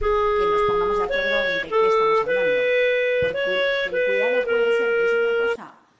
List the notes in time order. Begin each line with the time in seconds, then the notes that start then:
0.01 G#4
1.09 C#5
1.70 A4
2.26 B4
3.33 C#5
3.91 B4
4.45 A#4